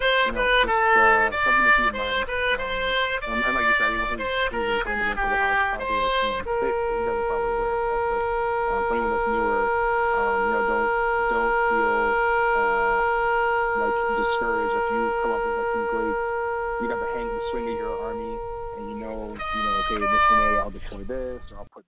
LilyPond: \new Staff \with { instrumentName = "oboe" } { \time 4/4 \tempo 4 = 93 c''8 b'8 a'4 d''4 c''8 b'8 | c''4 d''4. c''8 ais'8 gis'8 | g'4 c''4 ais'2~ | ais'1~ |
ais'1~ | ais'1~ | ais'1~ | ais'2 dis''4 d''4 | }